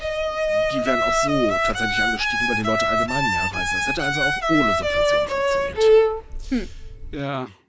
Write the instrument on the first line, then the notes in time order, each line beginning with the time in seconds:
violin
0.00 D#5
0.85 E5
1.27 D#5
1.50 E5
1.74 F#5
2.19 G#5
2.64 E5
3.08 A5
3.53 G#5
3.99 F#5
4.41 E5
4.82 D5
5.28 C#5
5.75 A4